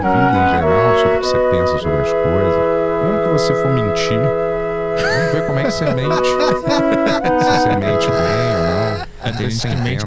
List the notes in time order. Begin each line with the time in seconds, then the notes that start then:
0.00 F#3 C#4 A#4 F#5
0.32 G#3 B4
0.59 A#3 F#4 C#5 E5
1.18 B3 B4 D#5
1.80 E3 G#4 E5
5.99 B3 F#4 D#5
6.61 C#4 E4 E5
7.20 B3 D#4 F#5
7.80 E3 G#4 E5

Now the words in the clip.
vida em geral, sobre o que você pensa sobre as coisas. Mesmo que você for mentir, vamos ver como é que você mente. se você mente bem ou não. É, tem gente se que mente